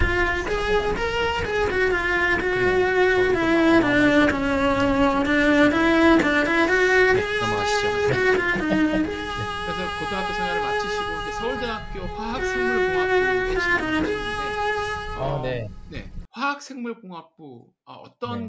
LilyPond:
\new Staff \with { instrumentName = "cello" } { \time 4/4 \tempo 4 = 126 f'4 gis'4 ais'4 gis'8 fis'8 | f'4 fis'2 e'4 | d'4 cis'2 d'4 | e'4 d'8 e'8 fis'4 gis'4~ |
gis'4 fis'8 f'8 dis'4 gis'4~ | gis'1~ | gis'2 fis'2~ | fis'8 f'8 dis'8 gis'2~ gis'8 | }